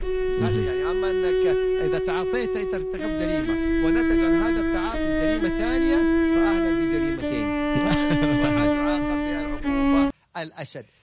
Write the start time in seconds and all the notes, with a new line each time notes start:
0.02 F#4
2.98 D#4
3.46 E4
4.93 D#4
5.39 E4
7.20 D4
9.63 C#4